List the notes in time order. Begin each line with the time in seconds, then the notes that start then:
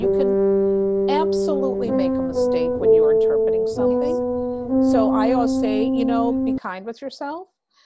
0.00 G3
1.87 C4
2.33 B3
2.81 A3
3.75 B3
4.69 C4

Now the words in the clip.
You can absolutely make a mistake when you are interpreting something. So I always say, you know, be kind with yourself.